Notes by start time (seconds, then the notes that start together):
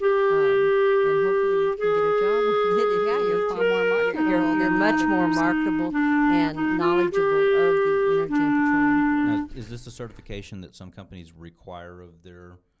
0.00 G4
1.77 G#4
3.56 A#4
4.14 D#4
5.90 D4
6.53 D#4
6.79 F4
7.11 G4
8.28 D4